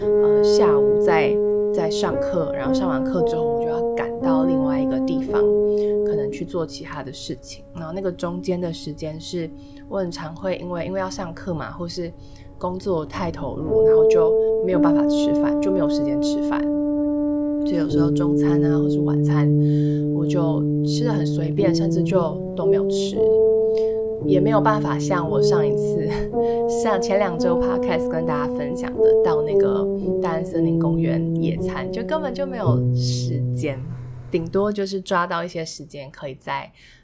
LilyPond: \new Staff \with { instrumentName = "tuba" } { \time 4/4 \tempo 4 = 57 gis2 cis'8 c'8 ais4 | c'4 gis4 cis'2~ | cis'1~ | cis'4 a4 d'2~ |
d'4 d2.~ | d8 e8 fis8 g8 a4 d4 | gis4 ais4 b4. a8 | g8 fis8 e4 fis4 b,4 | }